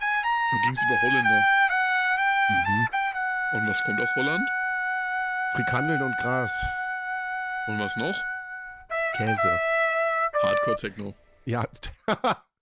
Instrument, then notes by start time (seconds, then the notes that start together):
trumpet
0.00 G#5
0.23 A#5
0.75 G#5
1.23 G5
1.69 F#5
2.17 G5
2.64 A5
2.92 G5
3.14 F#5
8.90 E5
9.13 F#5
9.26 G5
9.37 E5
10.33 D5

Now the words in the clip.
Da ging es über Holländer. Mhm. Und was kommt aus Holland? Frikandeln und Gras. Und was noch? Käse. Hardcore-Techno. Ja.